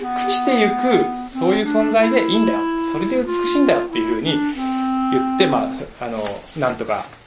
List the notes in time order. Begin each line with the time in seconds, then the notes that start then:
0.00 B3
1.32 C4
1.62 D4
1.98 E4
3.24 F4
3.88 E4
4.22 D4
4.54 C4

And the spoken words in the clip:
朽ちてゆくそういう存在でいいんだよ。それで美しいんだよっていうふうに言ってまああのなんとか